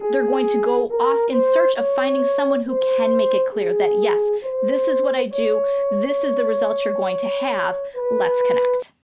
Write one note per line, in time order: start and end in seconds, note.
0.00 0.88 G#4
0.89 1.31 A#4
1.31 1.75 C5
1.75 2.63 C#5
2.66 3.52 C5
3.52 4.40 G#4
4.42 5.30 C5
5.30 7.94 C#5
7.94 8.82 B4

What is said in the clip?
They're going to go off in search of finding someone who can make it clear that, yes, this is what I do. This is the result you're going to have. Let's connect.